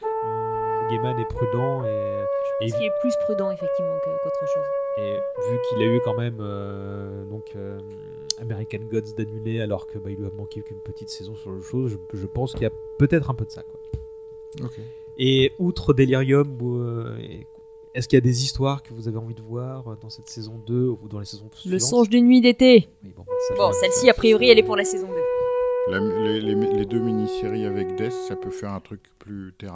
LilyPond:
\new Staff \with { instrumentName = "horn" } { \time 4/4 \tempo 4 = 67 a'4. b'8 cis''4 d''4 | cis''2 b'4 a'4~ | a'1~ | a'1~ |
a'1~ | a'1~ | a'2 b'4 fis'4 | b'4 a'8 g'8 fis'2 | }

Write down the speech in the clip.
mm, Gaiman est prudent et, et, Parce qu'il est plus prudent, effectivement, qu'autre chose. Et vu qu'il a eu quand même euh, donc euh, American Gods d'annuler alors que bah, il lui a manqué qu'une petite saison sur le show, je, je pense qu'il y a peut-être un peu de ça quoi. Et outre Delirium, euh, et- est-ce qu'il y a des histoires que vous avez envie de voir dans cette saison 2 ou dans les saisons Le suivantes? songe d'une nuit d'été. Bon, bah, Bon, celle-ci, a priori, ça- elle est pour la saison 2. La- les, les- les deux mini-séries avec Death, ça peut faire un truc plus terre